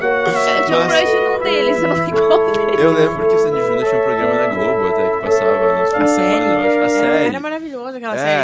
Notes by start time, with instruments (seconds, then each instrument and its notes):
0.00 tuba A#3, trombone F#4, horn C#5, trumpet F#5
0.35 trumpet E5
0.68 tuba B3, horn B4, trumpet D#5
1.04 tuba A3
1.39 tuba G#3, trombone E4, trumpet E5
1.75 tuba E3
2.10 tuba A3, horn A4, trumpet C#5
2.46 tuba G#3
2.78 tuba E3, horn G#4
3.14 tuba A3, horn A4
3.50 horn B4, trumpet E5
3.81 trombone A4, horn C#5
4.18 tuba B3, horn D5
4.52 tuba C#4, trombone E4, horn A4
5.23 tuba A3, trombone A4, horn C#5
5.90 tuba D4, horn D5, trumpet F5
6.62 trombone A#4